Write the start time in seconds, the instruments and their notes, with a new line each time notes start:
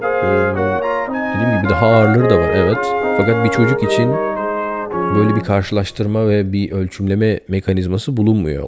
0.00 tuba A#3, trombone G#4, horn C5, trumpet F5
0.25 tuba G#3
0.55 tuba A#3, trombone F#4, horn C#5, trumpet F#5
0.81 trombone F4, trumpet A#5
1.06 tuba C4, trombone D#4, horn D#5, trumpet G#5
1.62 tuba C#4, trombone F4, horn C#5, trumpet F5
1.91 trombone F#4
2.16 tuba G#3, trombone G#4, horn C5, trumpet D#5
2.46 horn A#4
2.71 tuba C#4, trombone F4, horn G#4, trumpet F5
3.02 tuba C4, trombone D#4
3.25 tuba A#3, trombone C#4, horn A#4
3.54 tuba G#3
3.81 tuba G3, trombone D#4, trumpet D#5
4.11 trumpet C#5
4.35 tuba G#3, horn G#4, trumpet C5
4.90 tuba F3, trombone C#4, trumpet C#5